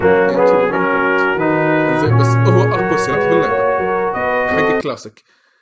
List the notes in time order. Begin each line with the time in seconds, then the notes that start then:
0.00 F#3 A#3 C#4 F#4
0.35 B3 G#4
0.69 C#4 F#4 A#4
1.35 D#3 D#4 B4
2.04 A#2 C#4 C#5
2.41 G#4
2.74 F#3 F#4 A#4
3.09 G#3 B4
3.46 A#3 C#5
3.77 F#3 A#4
4.13 B3 B4 D#5
4.49 C4 A4